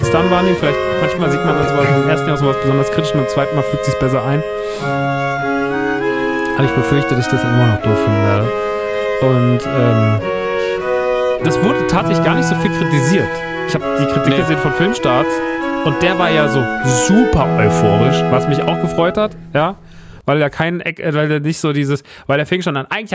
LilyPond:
<<
  \new Staff \with { instrumentName = "clarinet" } { \time 4/4 \tempo 4 = 100 cis''4 dis''4 f''2 | dis''1 | f''4. fis''8 gis''4 fis''4~ | fis''4 e''4 dis''2 |
e''4 cis''4 dis''4 b'4 | e''8 fis''8 gis''2 e''4 | fis''4 gis''2 fis''4~ | fis''4 e''2. | }
  \new Staff \with { instrumentName = "violin" } { \time 4/4 ais'4 c''4 cis''2 | c''1 | cis''4 gis'2 cis''4 | dis''4 gis'8 ais'8 c''2 |
cis''4 ais'4 b'4 fis'4 | b'2. cis''4~ | cis''8 b'4. cis''2 | b'8 a'8 gis'2. | }
  \new Staff \with { instrumentName = "clarinet" } { \time 4/4 f'4 fis'4 gis'2~ | gis'1~ | gis'4 cis'8 dis'8 e'2 | dis'4 e'4 gis'2~ |
gis'4 fis'2 dis'4 | e'2~ e'8 fis'8 gis'4 | fis'4 e'2. | dis'4 b2. | }
  \new Staff \with { instrumentName = "double bass" } { \time 4/4 ais4 gis8 fis8 f8 dis8 cis4 | gis1 | cis4 cis'4 c'4 ais4 | c'4 cis'4 gis2 |
cis'4 fis4 b4 b,4 | e2 e'4 cis'4 | dis'4 e'8 dis'8 cis'8 b8 a4 | b4 e2. | }
>>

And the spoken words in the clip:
das dann wahrnehme. Vielleicht, manchmal sieht man dann sowas im ersten Jahr sowas besonders kritisch, beim zweiten Mal fügt sich besser ein. Aber ich befürchte, dass ich das dann immer noch doof finden werde. Und ähm, das wurde tatsächlich gar nicht so viel kritisiert. Ich habe die Kritik nee. gesehen von Filmstarts und der war ja so super euphorisch, was mich auch gefreut hat, ja, weil er kein, äh, weil er nicht so dieses, weil er fing schon an, eigentlich